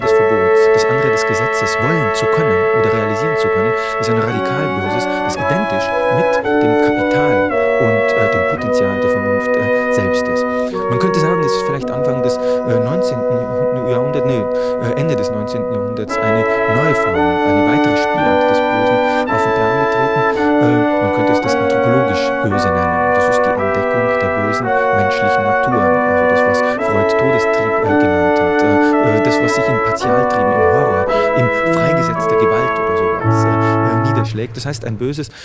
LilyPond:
<<
  \new Staff \with { instrumentName = "trumpet" } { \time 4/4 \tempo 4 = 56 e''1 | fis''4 gis''4 fis''4 e''4 | dis''2 cis''4 dis''4~ | dis''2. e''4 |
fis''4 g''4 a''4 fis''4~ | fis''4 d''4 e''4 fis''4 | d''4 e''4 fis''4 e''4 | d''4 e''4 cis''4 a'4 | }
  \new Staff \with { instrumentName = "horn" } { \time 4/4 cis''1~ | cis''4. b'8 a'8 b'8 cis''4 | b'2 ais'4 b'4~ | b'2. a'4~ |
a'4 b'4 a'4. b'8 | cis''4 b'2 cis''4 | b'4 a'2. | b'2 a'4 e'4 | }
  \new Staff \with { instrumentName = "trombone" } { \time 4/4 a'1 | cis'8 d'8 e'4 fis'2~ | fis'1~ | fis'2. e'4 |
d'2 e'4 d'4 | cis'4 fis'4 g'4 fis'4~ | fis'4 e'4 d'4. e'8 | fis'4 e'2 cis'4 | }
  \new Staff \with { instrumentName = "tuba" } { \time 4/4 a1 | fis4 cis'4 d'4 ais4 | b2 fis4 b4~ | b2. cis'4 |
d'4 b4 cis'4 d'4 | ais4 b2 ais4 | b4 cis'4 d'4. cis'8 | b8 a8 gis8 e8 a4 a,4 | }
>>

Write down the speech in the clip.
des Verbots, das andere des Gesetzes, wollen zu können oder realisieren zu können, ist ein radikal Böses, das identisch mit dem Kapital und äh, dem Potenzial der Vernunft äh, selbst ist. Man könnte sagen, es ist vielleicht Anfang des äh, 19. Jahrhunderts, nee, äh, Ende des 19. Jahrhunderts eine neue Form, eine weitere Spielart des Bösen auf den Plan getreten. Äh, man könnte es das anthropologisch Böse nennen. Das ist die Entdeckung der bösen menschlichen Natur, also das, was Freud Todestrieb äh, genannt hat, das, was sich in Partialtrieben, im Horror, im freigesetzter Gewalt oder sowas äh, äh, niederschlägt. Das heißt, ein Böses,